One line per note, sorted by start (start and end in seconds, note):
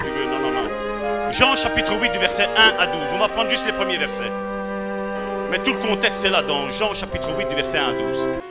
0.00 0.68 D#4
0.00 0.63 G4
0.00 0.65 A#4
0.00 1.00 D#5
0.66 1.33 G#3
0.66 1.31 G#4
0.66 0.97 C5
0.97 1.30 D5
0.97 1.32 F5
1.31 1.99 D#4
1.31 2.30 A#4
1.31 1.99 D#5
1.31 1.98 G5
1.99 2.62 A#3
1.99 3.31 D5
1.99 2.66 F5
2.32 2.65 G#4
2.62 3.28 B3
2.62 7.75 G4
2.69 3.28 G5
3.28 3.94 C4
3.28 3.97 C5
3.28 3.94 D#5
3.94 7.08 G3
3.94 7.08 B4
3.94 7.08 D5
7.08 8.40 C3
7.08 7.72 C5
7.08 7.75 E5
7.72 8.40 E4
7.72 8.38 G4
7.72 8.40 C5